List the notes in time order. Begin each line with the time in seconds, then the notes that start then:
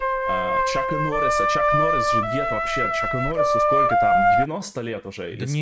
0.00 C5
1.11 D5
2.22 E5
3.36 D5
3.89 F5